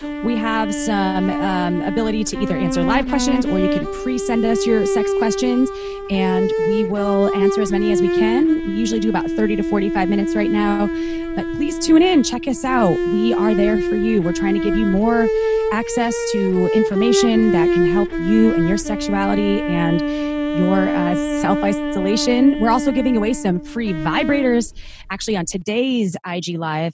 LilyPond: \new Staff \with { instrumentName = "viola" } { \time 4/4 \tempo 4 = 78 d'2. c'4 | b8 d'8 g'2. | a'4 g'4 f'4 e'4~ | e'1~ |
e'8 f'2 e'4 a'8~ | a'8 ais'4 a'8 g'8 f'4 e'8~ | e'8 d'2.~ d'8~ | d'2. dis'4 | }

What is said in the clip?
We have some um, ability to either answer live questions or you can pre send us your sex questions and we will answer as many as we can. We usually do about 30 to 45 minutes right now. But please tune in, check us out. We are there for you. We're trying to give you more access to information that can help you and your sexuality and your uh, self isolation. We're also giving away some free vibrators actually on today's IG Live.